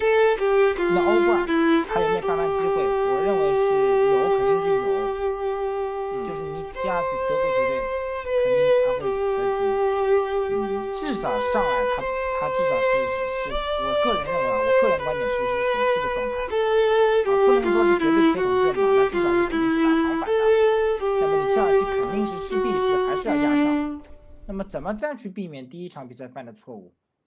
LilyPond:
\new Staff \with { instrumentName = "violin" } { \time 4/4 \tempo 4 = 80 a'8 g'8 f'4 e'8 a'8 g'4~ | g'1~ | g'4 c''2 b'4 | g'2. b'4 |
c''2 d''4 c''4 | b'2 a'4 g'8 f'8 | e'8 fis'8 g'8 f'8 e'4 a'4 | g'2 fis'4 d'4 | }